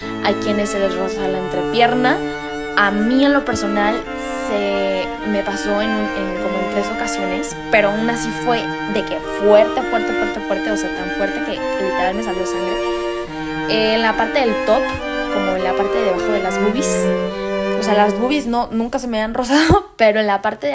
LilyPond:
<<
  \new Staff \with { instrumentName = "violin" } { \time 4/4 \tempo 4 = 104 e''2 fis''2~ | fis''2 e''4 f''4~ | f''4 g''2 f''4~ | f''4 g''2. |
dis''4 f''4 g''2 | a''4 ais''2 g''4~ | g''4 gis''4 g''8 f''8 dis''4 | f''4 dis''8 d''2~ d''8 | }
  \new Staff \with { instrumentName = "violin" } { \time 4/4 a'1~ | a'1 | ais'2 c''2 | ais'1~ |
ais'1 | c''4 d''2 ais'4~ | ais'4 c''4 d''4 c''4~ | c''8 b'8 c''4 b'2 | }
  \new Staff \with { instrumentName = "viola" } { \time 4/4 cis'2 d'2~ | d'2 e'4 d'4~ | d'4 dis'2. | d'4 dis'2. |
g'4 f'4 dis'2~ | dis'4 f'2 dis'4~ | dis'2 d'4 g'4 | f'8 g'8 a'4 g'2 | }
  \new Staff \with { instrumentName = "cello" } { \time 4/4 a,4 a4 d2~ | d4 d'4 cis'4 c'4 | ais4 dis'8 d'8 c'8 ais8 gis4 | ais4 dis2. |
dis'4 d'4 dis'4 d'4 | c'4 ais2 dis4 | dis'8 d'8 c'4 b4 c'8 ais8 | a8 g8 fis4 g2 | }
>>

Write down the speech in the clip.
hay quienes se les roza la entrepierna. A mí en lo personal se me pasó en, un, en como en tres ocasiones, pero aún así fue de que fuerte, fuerte, fuerte, fuerte, o sea, tan fuerte que literal me salió sangre. En la parte del top, como en la parte de debajo de las boobies, o sea, las boobies no, nunca se me han rozado, pero en la parte de